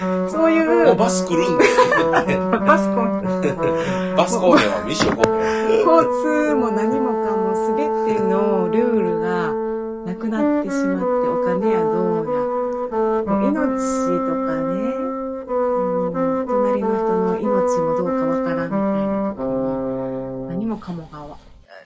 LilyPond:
\new Staff \with { instrumentName = "bassoon" } { \time 4/4 \tempo 4 = 93 fis8 gis8 ais8 fis8 b4 e8 fis8 | g4 fis8 e8 fis4 gis4 | a4 b4 a2~ | a1 |
d'8 cis'8 b4 a4 b4 | a8 g8 c'2. | b4 c'8 b8 a4 b4 | c'4 g4 c2 | }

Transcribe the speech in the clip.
そういう。もうバス来るんで、バスコン。バス来へん わ、一生来へん。交通も何もかもすべてのルールがなくなってしまって、お金やどうや、もう命とかね、えもう隣の人の命もどうかわからんみたいな時に、何もかもが